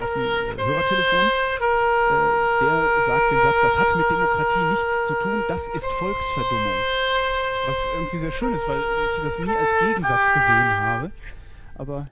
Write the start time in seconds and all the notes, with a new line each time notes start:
0.00 A#4
0.57 C5
1.60 A#4
5.82 C5
8.41 A#4
9.46 A4
10.02 G4